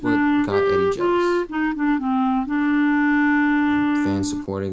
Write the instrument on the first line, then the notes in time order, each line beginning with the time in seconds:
clarinet
0.00 D4
0.48 G4
0.96 F4
1.49 D#4
1.75 D4
1.98 C4
2.46 D4